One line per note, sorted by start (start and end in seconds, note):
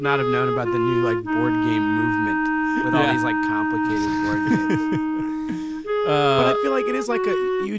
0.00 0.61 G#4
0.62 1.22 F4
1.22 5.81 D#4
5.83 7.06 G#4
7.07 7.68 F#4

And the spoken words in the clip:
not have known about the new like board game movement with all Yeah. these like complicated board games. Uh, But I feel like it is like a you